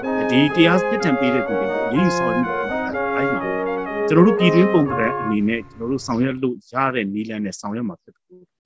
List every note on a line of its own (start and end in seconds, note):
0.00 0.49 C4
0.00 0.49 D#4
0.00 0.48 G#4
0.00 0.99 G#5
0.49 0.99 G#3
0.49 1.46 G#4
0.49 1.00 C5
0.99 1.47 C#4
0.99 1.96 C#5
0.99 1.47 F5
1.47 1.96 A#3
1.47 1.68 C#4
1.47 1.95 F#5
1.68 1.92 D#4
1.95 2.45 F3
1.95 2.67 F4
1.95 2.44 C5
1.95 2.43 G#5
2.43 2.69 A#3
2.43 2.68 C#5
2.43 2.91 F#5
2.68 2.92 C4
2.68 2.93 D#4
2.68 2.90 D#5
2.90 3.41 C#4
2.90 4.14 C#4
2.90 3.39 G#4
2.90 3.40 F5
3.40 3.89 F#3
3.40 3.88 A#4
3.40 3.64 D#5
3.66 3.77 F5
3.77 3.85 F#5
3.85 4.85 G#3
3.85 5.33 G#4
3.85 4.09 D#5
4.14 4.24 C4
4.14 4.37 C#5
4.24 4.36 A#3
4.37 4.85 C4
4.37 4.85 D#5
4.85 5.36 C#3
4.85 5.37 F4
4.85 5.33 C#5